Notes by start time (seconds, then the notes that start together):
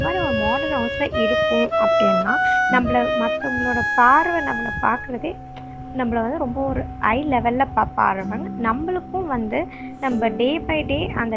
0.00 C#5
1.11 D#5
1.70 E5
2.25 F#5
2.84 D#5
3.40 G#5
5.09 F#5